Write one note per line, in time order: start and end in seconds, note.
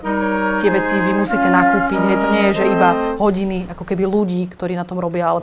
0.00 0.64 G3
0.00 1.28 D#4
0.00 0.64 A#4
0.00 0.16 D#5
0.19 0.66 C#5
0.64 1.27 G#3
0.64 1.27 G#4
0.64 1.26 C5
1.26 1.91 C#4
1.26 2.55 C#4
1.26 1.91 F4
1.26 1.89 F5
1.91 2.53 G3
1.91 2.54 A#4
1.91 3.17 D#5
2.53 3.16 A3
2.53 3.20 C4
2.53 3.17 C5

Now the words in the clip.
tie veci vy musíte nakúpiť. Hej, to nie je, že iba hodiny, ako keby ľudí, ktorí na tom robia, ale